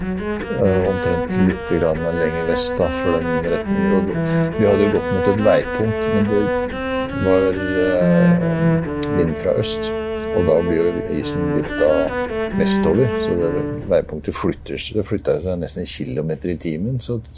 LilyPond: \new Staff \with { instrumentName = "cello" } { \time 4/4 \tempo 4 = 139 fis8 gis8 ais8 fis8 b4 fis8 ais8~ | ais8 b2 c'4 b8 | a8 g4 e4 a4 b8~ | b8 c'8 b8 a4 b4 c'8~ |
c'8 cis'4 d'4 f4 e8~ | e8 d4 a2~ a8~ | a2 d4 d'8 cis'8 | b8 a8 g4 a4 d4 | }